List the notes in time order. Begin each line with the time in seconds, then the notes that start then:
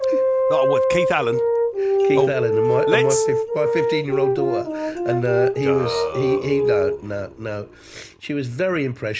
0.00 C5
1.17 A#4
1.73 G4
2.31 A4
3.48 A#4
4.08 G4
4.36 F4
4.64 D#4
4.95 F4
5.24 G4
5.53 G#4
5.82 A#4
6.12 G4
6.41 G#4